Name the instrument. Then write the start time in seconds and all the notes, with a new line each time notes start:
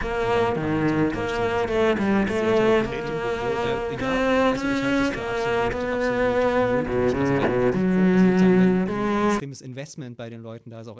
cello
0.01 A#3
0.56 D#3
1.14 A#3
1.68 A3
1.98 G3
2.28 A3
2.84 A#3
4.00 C4
4.55 C#4
5.14 A#3
5.72 B3
6.88 B2
7.13 C#3
7.47 B2
7.72 F#3
8.87 G#3